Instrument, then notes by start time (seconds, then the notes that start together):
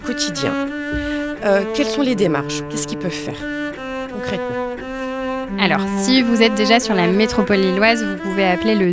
cello
0.02 D4
0.35 C#4
0.68 D4
1.38 A3
2.04 D3
3.39 D4
3.76 C4
4.09 B3
4.80 C4
5.48 G3
6.17 C4
6.81 A3
7.14 B3
7.48 C4
7.86 D4
8.18 E4